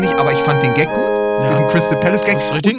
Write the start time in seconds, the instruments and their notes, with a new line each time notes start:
0.00 tuba A#3, trombone C#4, horn A#4, trumpet G5
0.85 tuba G#3, trombone D#4, horn C5, trumpet G#5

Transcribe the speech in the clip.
nicht, aber ich fand den Gag gut, Ja. diesen Crystal Palace Gag und